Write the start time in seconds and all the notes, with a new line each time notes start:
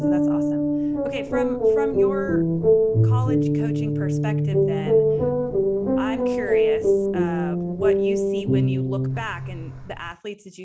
0.00 D4
0.94 C#4
1.31 B3
1.59 A3
1.94 G3
2.28 E3
2.62 A3
2.93 A2
3.25 D3
4.52 G3
4.86 A3
5.19 B3
5.53 G3
5.86 C4
6.17 B3
6.48 A3
6.83 G3
7.14 F3
7.80 G3
8.47 C3